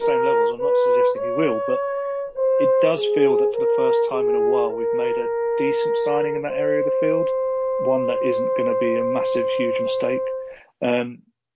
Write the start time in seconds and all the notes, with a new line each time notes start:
0.00 A#4
0.58 B4
1.14 C#5
2.35 C5
2.94 G#4
3.53 A#4
4.10 G#4
4.69 A#4
6.47 C5